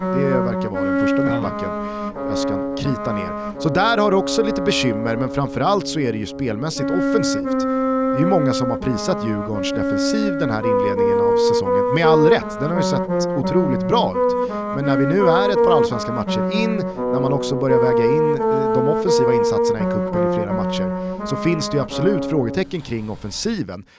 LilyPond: \new Staff \with { instrumentName = "bassoon" } { \time 4/4 \tempo 4 = 85 fis4 cis'4 gis4 cis4 | gis4 cis2.~ | cis4. cis'4 c'4.~ | c'8 gis4 cis'4. b8 ais8~ |
ais8 b8 ais8 gis8 fis8 f8 fis4 | b8 gis8 cis'8 b8 ais8 gis8 fis4 | b,4 ais4 a4 ais4 | fis8 f8 fis4 gis4 cis4 | }